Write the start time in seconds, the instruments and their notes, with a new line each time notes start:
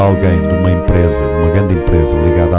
0.00 double bass G3, horn D#4, viola A#4, flute D#5
0.87 double bass G#3, viola G#4, flute C5
1.71 double bass A#3, horn D4, viola F4, flute A#4
2.14 double bass G#3